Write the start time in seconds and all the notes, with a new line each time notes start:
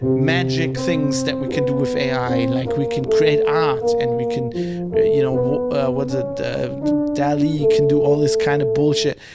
0.01 C3
0.75 C4
1.52 B3
2.27 C4
2.66 A#3
3.06 A3
3.81 A#3
4.53 F3
4.92 A3
5.33 B3
6.08 C#4
6.81 D4
7.59 A3